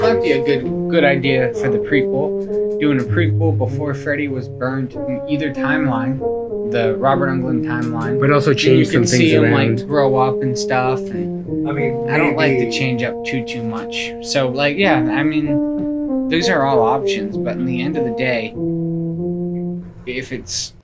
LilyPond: \new Staff \with { instrumentName = "tuba" } { \time 4/4 \tempo 4 = 97 ais4 f4 ais8 gis8 g4 | gis4 gis,4 cis2 | cis'4 c'4 ais8 gis8 g8 f8 | dis4 gis4 g8 f8 g4 |
gis4. g8 f8 dis8 ais4~ | ais1 | dis'4 d'4 c'8 ais8 a8 g8 | f4 ais4 e4 f4 | }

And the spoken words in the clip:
might be a good good idea for the prequel. Doing a prequel before Freddy was burned in either timeline, the Robert Englund timeline. But also change And you change some could see things him around. like grow up and stuff, and I mean, I don't like to change up too too much. So like, yeah, I mean, those are all options. But in the end of the day, if it's